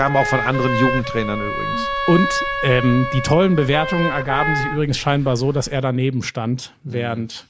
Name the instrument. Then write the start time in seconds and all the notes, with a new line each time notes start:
oboe
0.00 G#4
0.52 C5
1.02 C#5
3.71 C5
4.27 G#4